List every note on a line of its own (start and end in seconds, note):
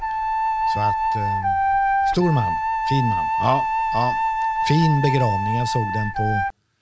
0.00 1.42 A5
1.42 2.15 G5
2.19 6.14 A5
6.14 6.50 G5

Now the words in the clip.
Så att, eh, stor man, fin man. Ja, ja. Fin begravning, jag såg den på,